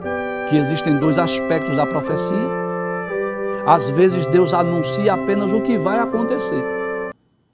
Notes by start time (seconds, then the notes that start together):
0.00 B3 G4 D5 G5
1.00 C4 C5 E5
2.04 F3 A4 D5
3.06 G3 G4 B4
4.08 C3 C5 E5
5.10 C4 G4
6.10 F#3 A4 D5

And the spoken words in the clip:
que existem dois aspectos da profecia. Às vezes Deus anuncia apenas o que vai acontecer.